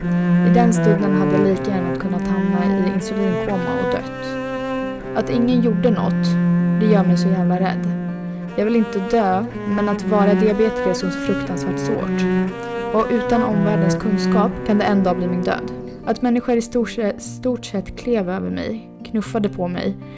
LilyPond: \new Staff \with { instrumentName = "cello" } { \time 4/4 \tempo 4 = 120 f4. e8 d4 c4 | g2 a4 b4 | c'2 c4 f4~ | f1~ |
f4 ais2 gis4 | fis4 b4 cis'4 cis4 | fis4 ais4 b4 e4 | fis4 b,2. | }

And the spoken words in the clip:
I den stunden hade jag lika gärna kunnat hamna i insulinkoma och dött. Att ingen gjorde något, det gör mig så jävla rädd. Jag vill inte dö, men att vara diabetiker är så fruktansvärt svårt. Och utan omvärldens kunskap kan det en dag bli min död. Att människor i stort sett, stort sett klev över mig, knuffade på mig,